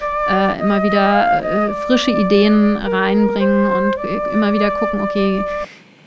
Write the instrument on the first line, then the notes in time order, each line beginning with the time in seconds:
flute
0.00 D5
0.57 D#5
1.12 F5
1.41 D#5
1.67 D5
2.83 A#4
3.39 C5
3.96 D5